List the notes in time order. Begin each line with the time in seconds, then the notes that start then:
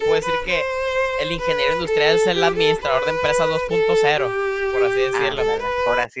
0.00 A4
0.22 B4
0.48 C5
1.37 B4
1.86 A4
2.34 G4
2.55 A4
2.81 B4
3.68 A4
4.16 G4
5.36 A4
5.59 B4